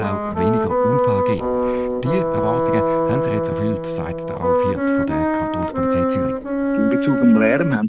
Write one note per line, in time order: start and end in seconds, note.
0.00 0.34 G#3
0.34 0.67 A3
0.67 1.35 B3
1.38 2.03 B2
2.03 4.39 E3
4.40 4.74 B3
4.74 5.07 C#4
5.07 5.73 D#4
5.73 6.40 C4
6.44 7.77 C#4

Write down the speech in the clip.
auch weniger Unfall geben. Die Erwartungen haben sich jetzt erfüllt, sagt der Ralf Hirt von der Kantonspolizei Zürich. In Bezug auf Lärm haben